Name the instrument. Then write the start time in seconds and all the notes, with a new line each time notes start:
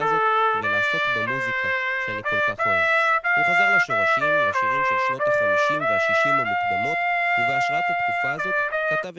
trumpet
0.00 A4
0.62 D5
1.26 C5
2.23 D5
2.58 E5
3.23 F5
3.89 E5
4.20 D5
4.53 C5
5.18 D5
5.80 E5
6.44 F5
8.37 D5
8.71 D#5